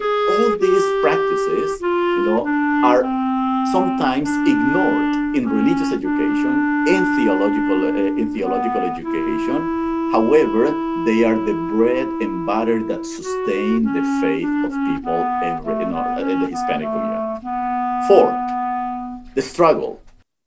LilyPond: \new Staff \with { instrumentName = "clarinet" } { \time 4/4 \tempo 4 = 100 gis'4 g'2 f'4 | d'4 c'2 d'4~ | d'4 cis'4 d'2~ | d'2 b4 e'4~ |
e'1~ | e'2 fis'4 cis'4 | d'8 cis'8 b4 a8 b8 cis'8 b8 | a4 b2. | }